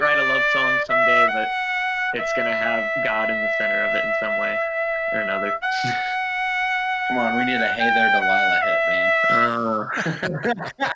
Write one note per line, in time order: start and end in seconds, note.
0.00 0.87 D5
0.88 1.28 E5
1.28 2.14 F#5
2.18 5.61 E5
5.61 7.77 F#5
7.78 8.21 G5
8.21 8.62 F#5
8.62 9.48 E5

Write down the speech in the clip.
write a love song someday but it's going to have god in the center of it in some way or another Come on, we need a "Hey There, Delilah" hit, man. Uh,